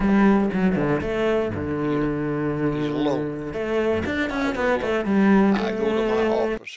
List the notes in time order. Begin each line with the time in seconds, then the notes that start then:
0.00 G3
0.53 F#3
0.75 D3
1.01 A3
1.54 D3
3.53 A3
4.05 D4
4.29 C#4
4.55 B3
4.81 A3
5.05 G3
5.57 A3